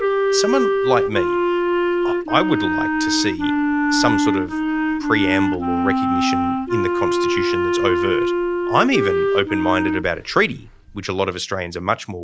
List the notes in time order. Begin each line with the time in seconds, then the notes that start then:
0.00 G4
1.12 F4
2.25 D#4
3.36 D4
4.46 D#4
5.00 D4
5.58 C4
6.67 F4
8.90 G4
9.45 D#4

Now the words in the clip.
Someone like me, I, I would like to see some sort of preamble or recognition in the constitution that's overt. I'm even open minded about a treaty, which a lot of Australians are much more